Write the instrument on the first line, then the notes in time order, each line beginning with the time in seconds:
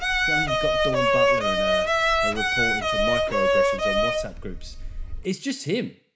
violin
0.00 F#5
0.47 D#5
0.94 C#5
1.40 D#5
1.87 E5
2.36 F#5
2.81 D#5
3.31 C#5
3.78 D#5